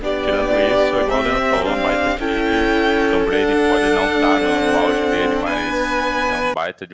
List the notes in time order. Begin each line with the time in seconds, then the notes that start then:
0.00 B3 D4 G4 D5
1.09 C4 E5
1.63 D4 F5
2.19 C#4 E4 A4 G5
3.28 D4 F#5
4.39 C4
5.45 B3 B4 G#5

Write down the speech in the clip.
tirando isso, igual o Leno falou, é um baita time. Tom Brady pode não estar tá no, no auge dele, mas é um baita de